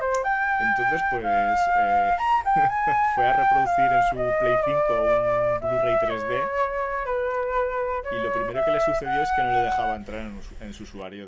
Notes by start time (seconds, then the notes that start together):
0.00 C5
0.23 G5
1.23 F5
2.18 A#5
2.44 G5
2.69 G#5
3.16 G5
3.65 F5
4.15 D#5
4.62 D5
5.61 E5
6.09 C#5
7.05 B4
8.03 C#5
8.53 E5
9.03 F#5